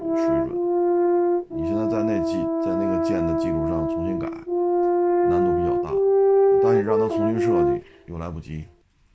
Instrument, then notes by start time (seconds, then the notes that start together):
horn
0.00 E4
0.48 F4
1.50 E4
4.47 F4
5.88 G4
6.86 A4
7.10 E4
7.34 F4